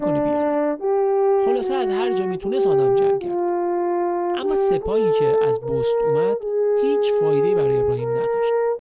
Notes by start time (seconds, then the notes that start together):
0.00 D4
0.79 G4
1.59 F#4
2.41 G4
3.20 F4
4.40 G4
4.81 A4
5.61 A#4
6.40 G#4
7.98 A#4